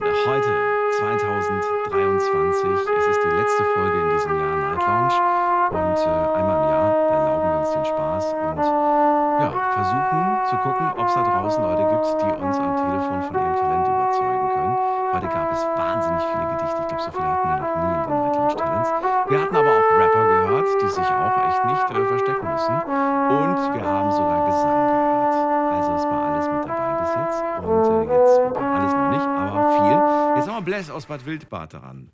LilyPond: \new Staff \with { instrumentName = "trombone" } { \time 4/4 \tempo 4 = 63 gis'2 g'4 gis'4~ | gis'8 g'8 f'4 dis'2~ | dis'4 d'4 fis'4. f'8 | dis'4 cis'4 fis'2 |
e'2 fis'8 e'8 d'8 e'8 | fis'16 g'16 a'4 g'8 fis'4 g'8 e'8 | cis'4 d'2. | e'4 a8 b8 cis'4 d'4 | }